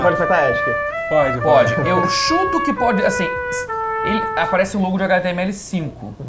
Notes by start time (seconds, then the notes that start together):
0.00 D5
0.91 E5
1.40 D5
1.83 C#5
2.76 B4
3.68 A4